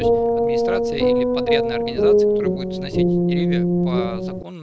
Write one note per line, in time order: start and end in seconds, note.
0.00 0.98 A#3
0.99 1.46 B3
1.46 1.95 A#3
1.96 2.42 G#3
2.42 2.92 F#3
2.94 3.92 F3
3.92 4.41 F#3